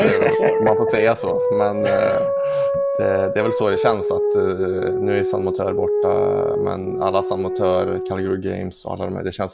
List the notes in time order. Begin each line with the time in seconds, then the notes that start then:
0.00 A4
1.18 B4
1.70 C#5
3.37 B4
3.68 A4
3.96 G#4
4.51 F#4
5.63 G#4
6.75 F#4